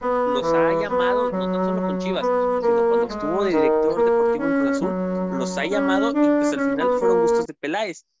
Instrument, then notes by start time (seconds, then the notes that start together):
bassoon
0.01 B3
0.41 E3
0.88 B3
1.31 F#3
2.19 B3
2.61 A#3
3.09 G#3
3.50 D#3
3.95 A#3
4.37 C#4
4.80 F#3
5.69 C#4
6.13 D4
6.55 C#4
6.78 B3
7.00 A#3